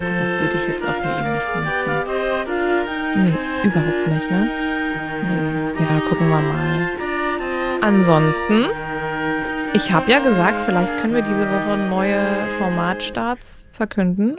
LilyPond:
<<
  \new Staff \with { instrumentName = "clarinet" } { \time 4/4 \tempo 4 = 146 c''2 f''2 | g''8 f''8 dis''4 f''4 g''4 | gis''2 g''2~ | g''2 ais''2 |
a''4 ais''4 a''4 ais''4~ | ais''4 g''2.~ | g''4 f''2 dis''4~ | dis''4 c''2. | }
  \new Staff \with { instrumentName = "oboe" } { \time 4/4 a'2 ais'8 c''8 d''4~ | d''4 c''4 ais'2 | c''4 ais'2.~ | ais'2 dis''4 cis''8 c''8~ |
c''4 d''4 dis''4 d''4~ | d''4 ais'2. | c''2 ais'8 gis'8 g'4~ | g'4 gis'2. | }
  \new Staff \with { instrumentName = "viola" } { \time 4/4 f'2. ais'8 gis'8 | g'2 f'4 dis'4~ | dis'4 f'4 dis'2~ | dis'2 g'2 |
f'1~ | f'4 dis'2.~ | dis'2 d'4 dis'4~ | dis'1 | }
  \new Staff \with { instrumentName = "cello" } { \time 4/4 f4 f'8 dis'8 d'8 c'8 ais4 | b4 c'4 d'4 dis'4 | c'4 d'4 dis'2 | dis2 dis'4 e'4 |
f'4 d'4 c'4 ais4~ | ais4 dis2 dis'8 d'8 | c'8 ais8 gis4 ais4 dis4~ | dis4 gis2. | }
>>